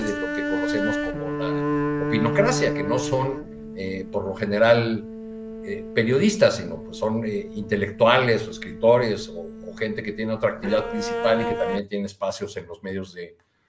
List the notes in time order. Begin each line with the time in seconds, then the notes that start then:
0.00 D4
1.13 D3
3.41 A3
10.68 A#3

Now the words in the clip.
de lo que conocemos como la opinocracia, que no son eh, por lo general eh, periodistas, sino pues son eh, intelectuales o escritores o, gente que tiene otra actividad principal y que también tiene espacios en los medios de,